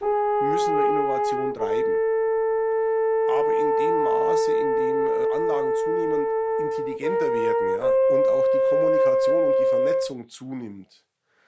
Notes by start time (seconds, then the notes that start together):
0.01 G#4
1.58 A4
7.02 A#4
7.81 C5